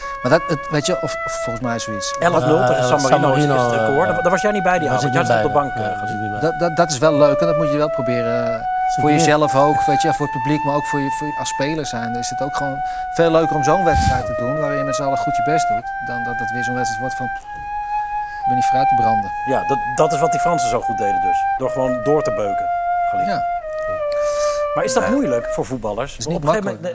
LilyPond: \new Staff \with { instrumentName = "flute" } { \time 4/4 \tempo 4 = 75 cis''4 e''4 cis''4 fis''4~ | fis''1~ | fis''8. d''4 e''4 fis''4 g''16~ | g''8. a''2 fis''4~ fis''16~ |
fis''8. g''4 dis''4 f''4 g''16~ | g''4.~ g''16 gis''4~ gis''16 g''4 | gis''4 f''4 g''4 dis''4 | f''4. dis''8 d''4 c''8 d''16 dis''16 | }